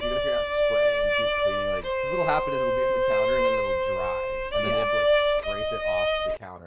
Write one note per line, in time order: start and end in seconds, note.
0.00 1.82 D5
1.83 4.51 C5
4.51 5.42 D5
5.43 6.33 D#5